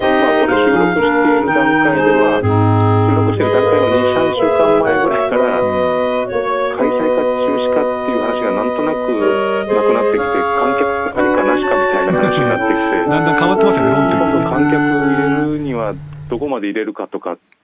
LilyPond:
<<
  \new Staff \with { instrumentName = "clarinet" } { \time 4/4 \tempo 4 = 124 dis''4 f''2 g''4 | c''4 gis'2 dis''4~ | dis''4 e''4 fis''8 e''8 dis''4~ | dis''4 cis''4 dis''2~ |
dis''1~ | dis''4 f''2 fis''8 gis''8 | a''4 g''2 fis''4 | e''2 fis''2 | }
  \new Staff \with { instrumentName = "saxophone" } { \time 4/4 g'4 c''8 gis'8 ais'2 | gis'4 dis'2 b'4~ | b'2 cis''4 b'4~ | b'4 cis''4 b'2~ |
b'2. cis''4 | c''4 cis''2 b'4 | cis''4 d''4 a'2~ | a'1 | }
  \new Staff \with { instrumentName = "clarinet" } { \time 4/4 dis'2 d'4 dis'4~ | dis'4 c'2 gis'4 | fis'4 gis'4 fis'2~ | fis'1~ |
fis'2. ais'4 | gis'2. fis'4~ | fis'2 e'4 d'4 | cis'2 d'4 cis'4 | }
  \new Staff \with { instrumentName = "tuba" } { \time 4/4 c'8 ais8 gis8 f8 ais4 dis4 | gis4 gis,2 gis8 ais8 | b4 ais8 gis8 ais4 b4~ | b4 ais4 b2~ |
b2. g4 | gis4 cis'2 d'4 | cis'4 b4 cis'4 d'4 | a8 g8 f8 e8 d2 | }
>>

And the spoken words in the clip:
まあ、これ、収録している段階では、収録している段階の2、3週間前ぐらいから、開催か中止かっていう話がなんとなくなくなってきて、観客ありかなしかみたいな話になってきて、 だんだん変わってますよね、論点、ね、今度、観客入れるにはどこまで入れるかとかっ